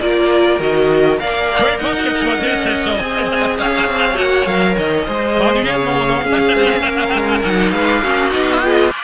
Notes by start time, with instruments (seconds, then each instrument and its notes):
0.00 cello A#3, viola F4, violin A#4 D5
0.59 cello D#3, viola F#4, violin D#5
1.19 cello A#3, viola A#4, violin D5 F5
1.78 cello D#4, violin D#5 F#5
2.38 cello C#4
2.96 cello C4, viola G#4, violin G#5
3.58 cello C#4, violin C#5 F5
3.87 cello C4
4.14 cello A#3, viola F#4, violin F#5
4.46 cello F#3, viola A#4, violin F5
4.77 cello D#3, violin D#5
5.05 cello G#3, viola G#4, violin C5
5.62 cello C#3, violin C#5 F5
6.22 cello C#4, viola C#4, violin G#4
6.54 cello C4
6.81 cello A#3, violin A#4
7.14 cello G#3
7.42 cello F#3, viola D#4, violin F#5
7.70 cello G#3, violin B4 F5
8.02 cello A#3, viola C#4, violin F#4
8.31 cello B3, viola D#4, violin D#5
8.62 viola F4, violin G#4